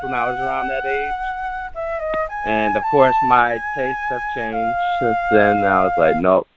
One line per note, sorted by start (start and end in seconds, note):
0.00 1.70 F#5
1.74 1.99 E5
1.99 2.27 D#5
2.28 2.83 G#5
2.83 3.39 A5
3.41 4.51 G#5
4.51 6.21 F5